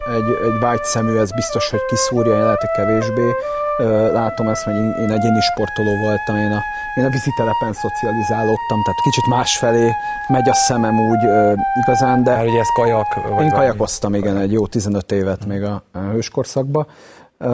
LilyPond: \new Staff \with { instrumentName = "flute" } { \time 4/4 \tempo 4 = 140 d''2. e''8 d''8 | c''4 d''4 e''4 c''4 | d''4 e''2. | f''4 gis''2.~ |
gis''4 ais''4 gis''2 | ais''2 gis''2 | g''4 gis''4 f''4 g''4~ | g''8 gis''8 ais''4 gis''4 g''4 | }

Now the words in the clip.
Egy, egy vágy szemű, ez biztos, hogy kiszúrja, lehet kevésbé látom ezt, hogy én egyéni sportoló voltam, én a, én a vízitelepen szocializálódtam, tehát kicsit másfelé megy a szemem úgy igazán, de... Már ugye ez kajak? Vagy én kajakoztam, igen, egy jó 15 évet még a, a hőskorszakban,